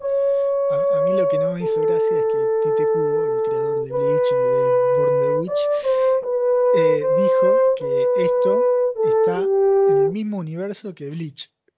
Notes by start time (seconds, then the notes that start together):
0.00 C#5
1.60 A4
3.90 B4
5.47 D5
5.83 C5
6.22 B4
7.00 C5
7.80 B4
8.95 A4
9.33 G4